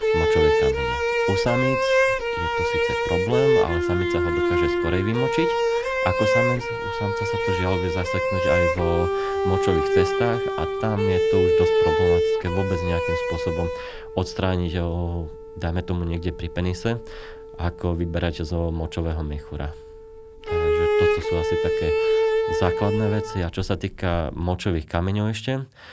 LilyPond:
\new Staff \with { instrumentName = "violin" } { \time 4/4 \tempo 4 = 82 a'4 ais'4 c''4 ais'4~ | ais'8 a'8 f'2 ais'4 | c''4 ais'2 c''4 | g'2. a'4~ |
a'4 b'2 a'4~ | a'1~ | a'1 | gis'4 a'2. | }